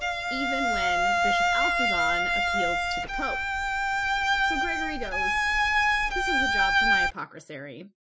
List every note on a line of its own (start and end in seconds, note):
0.00 3.05 F5
3.08 5.11 G5
5.11 6.11 G#5
6.11 7.10 G5